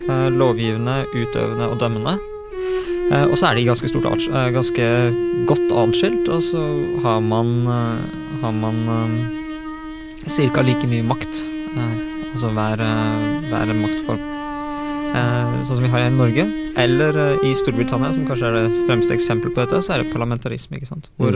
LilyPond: \new Staff \with { instrumentName = "viola" } { \time 4/4 \tempo 4 = 95 f'4 gis'2. | fis'8 f'4 g'16 f'16 e'4 f'4~ | f'1~ | f'16 dis'2.~ dis'8.~ |
dis'16 d'4 dis'2~ dis'8.~ | dis'16 d'4 dis'4 d'4.~ d'16~ | d'4 dis'4. f'8 g'4 | c'4 f'2 g'8 dis'8 | }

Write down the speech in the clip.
eh, lovgivende, utøvende og dømmende. Eh, og så er de ganske, stort, eh, ganske godt atskilt, og så har man, har man ca. like mye makt. eh, altså hver, eh, hver maktform. Eh, sånn som vi har her i Norge. Eller eh, i Storbritannia, som kanskje er det fremste eksempelet på dette, så er det parlamentarisme. ikke sant? Hvor,